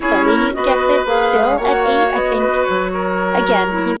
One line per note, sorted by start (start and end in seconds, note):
0.00 0.56 C#4
0.00 0.53 E4
0.00 0.25 G#4
0.00 0.52 C#5
0.25 0.52 A#4
0.53 1.05 B3
0.53 1.05 F#4
0.53 1.57 B4
0.53 1.06 D#5
1.05 1.32 A#3
1.05 1.59 G#4
1.05 1.60 F5
1.33 1.59 G#3
1.57 2.12 A#3
1.57 3.71 F#4
1.57 2.36 C#5
1.57 1.84 F#5
1.84 2.10 F5
2.13 2.66 B3
2.13 2.63 D#5
2.38 2.91 B4
2.63 3.97 F#3
2.63 3.96 C#5
2.93 3.97 A#4
3.71 3.97 E4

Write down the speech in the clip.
fully gets it still at eight. I think again he